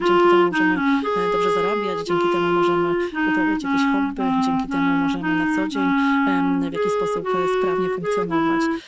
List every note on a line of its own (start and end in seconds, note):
0.00 0.51 F4
0.51 0.75 D#4
0.75 1.01 C#4
1.02 2.05 G#4
2.06 3.10 F4
3.11 3.60 D#4
3.60 4.12 C#4
4.16 4.66 C4
4.66 5.18 C#4
5.19 5.70 D#4
5.70 6.71 C#4
6.71 7.22 G#4
7.22 7.99 F#4
8.00 8.26 G#4
8.27 8.79 E4